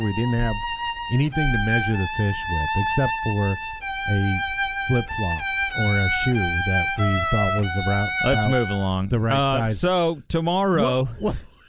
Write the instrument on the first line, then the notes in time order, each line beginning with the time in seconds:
violin
0.00 A#5
1.31 G5
1.93 A5
3.80 G5
5.08 A5
5.39 G5
5.70 F#5
6.34 G5
6.98 E5
7.62 F#5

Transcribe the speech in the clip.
We didn't have anything to measure the fish with, except for a flip flop or a shoe that we thought was about. Let's about move along. the right Uh, size. So tomorrow Well, well,